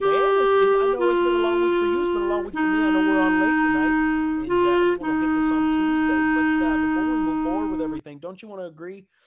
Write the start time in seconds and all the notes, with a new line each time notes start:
0.00 G4
0.97 F4
2.53 D#4
4.46 F4
5.00 D#4